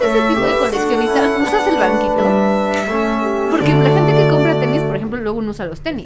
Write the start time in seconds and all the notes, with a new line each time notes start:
0.00 A3 A4 C#5 E5
0.34 G4 B4
0.71 D4 F#4 A4 F#5
1.06 C#4 E4
1.42 B3 D4 B4
1.79 A3
2.16 G3 E5
2.86 A3 C#4 A4
3.22 G4
3.60 D3 A3 F#4 D5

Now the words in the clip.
ese tipo No, de coleccionista, ¿usas el banquito? Porque la gente que compra tenis, por ejemplo, luego no usa los tenis.